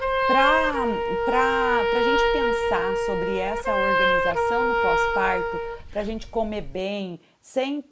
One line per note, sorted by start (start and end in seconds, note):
0.00 0.72 C5
0.73 3.62 A#4
3.64 4.34 C5
4.34 5.79 A#4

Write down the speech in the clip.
Para a gente pensar sobre essa organização no pós-parto, para a gente comer bem, sem.